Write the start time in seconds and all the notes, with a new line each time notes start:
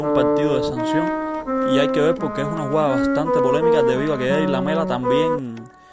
0.00 D3
0.75 D#4
1.45 C4
2.18 G#3
2.85 C#4
3.24 B3
3.59 A#3
3.94 G#3
4.27 F#3
5.02 B3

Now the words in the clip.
un partido de sanción y hay que ver porque es una jugada bastante polémica debido a que Eric Lamela también